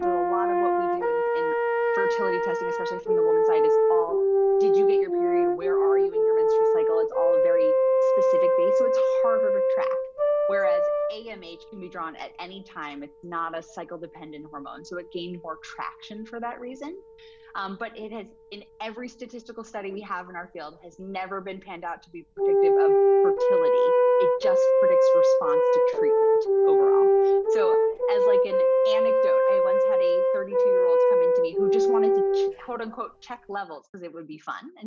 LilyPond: \new Staff \with { instrumentName = "horn" } { \time 4/4 \tempo 4 = 59 f'4 ais'2 a'4 | g'4 f'8 g'8 a'4 c''4~ | c''2 d''4 a'4~ | a'1~ |
a'1~ | a'2 g'4 b'4 | c''4 b'8 a'8 g'4 a'8 b'8 | c''2 b'4 g'4 | }